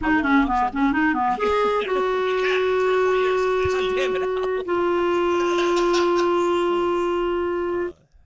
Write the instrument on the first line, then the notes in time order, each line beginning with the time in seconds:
clarinet
0.01 D#4
0.23 C#4
0.46 B3
0.73 C#4
0.92 D#4
1.14 B3
1.37 G#4
1.85 F#4
4.65 F4